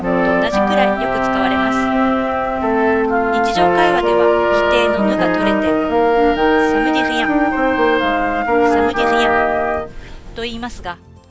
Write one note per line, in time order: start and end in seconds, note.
0.00 0.47 F3
0.00 0.48 C4
0.00 0.50 A4
0.00 0.95 D5
0.49 0.98 G3
0.49 0.96 B3
0.49 2.61 G4
0.95 1.90 C3
0.95 3.54 C4
0.95 3.06 E5
1.90 2.61 C4
2.61 3.54 A3
2.61 3.07 A4
3.08 3.54 F4
3.08 4.03 F5
3.54 4.00 F3
3.54 4.95 F4
3.54 4.00 A4
4.00 4.47 A#3
4.00 5.17 A#4
4.00 4.95 D5
4.50 4.95 G#3
4.95 5.17 G3
4.95 6.13 D#4
4.95 5.89 D#5
5.17 5.40 F3
5.17 5.40 G#4
5.40 5.63 G3
5.40 7.50 A#4
5.64 5.87 D#3
5.88 6.34 A#3
5.88 6.36 F5
6.13 6.36 D4
6.34 6.81 D#3
6.34 8.47 D#4
6.34 7.99 G5
6.85 7.27 D#4
7.27 7.50 D4
7.50 7.76 C4
7.50 8.44 C5
7.76 8.00 A#3
7.99 8.45 G#3
7.99 8.92 F5
8.45 8.92 A#3
8.45 8.93 D4
8.45 8.69 A#4
8.69 8.92 G#4
8.92 9.87 D#3
8.92 9.87 A#3
8.92 9.86 G4
8.92 9.89 D#5